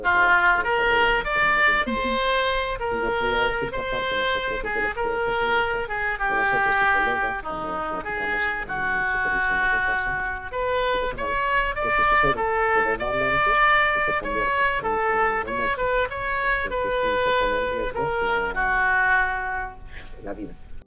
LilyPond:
\new Staff \with { instrumentName = "oboe" } { \time 4/4 \tempo 4 = 97 f'4 ais'4 d''4 c''4~ | c''8 ais'4. c''4. gis'8 | ais'4. gis'8 g'2 | dis'4 gis'4 fis'2~ |
fis'4 b'4 cis''4 d''4 | a'4 d''2 cis''4 | a'4 cis''8 b'8 cis''4 b'4~ | b'4 ais'4 fis'2 | }